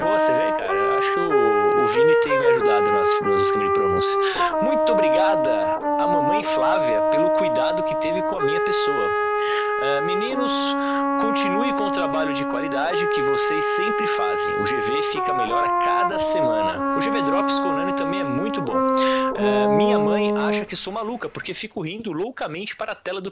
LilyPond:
\new Staff \with { instrumentName = "trombone" } { \time 4/4 \tempo 4 = 93 dis'4 g'4 gis'4 ais'8 c''16 ais'16 | gis'4 g'4.~ g'16 f'16 dis'4~ | dis'4 d'4 dis'2~ | dis'4 gis'2. |
cis'1 | gis'2.~ gis'8 fis'8 | f'4 dis'4 cis'2~ | cis'4 c'4 gis2 | }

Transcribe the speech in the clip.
Pô, você vê, cara? Acho que o, o Vini tem me ajudado nas, nos esquemas de pronúncia. Muito obrigada a mamãe Flávia pelo cuidado que teve com a minha pessoa. Ah, meninos, continue com o trabalho de qualidade que vocês sempre fazem. O GV fica melhor a cada semana. O GV Drops com o Nani também é muito bom. Ah, minha mãe acha que sou maluca porque fico rindo loucamente para a tela do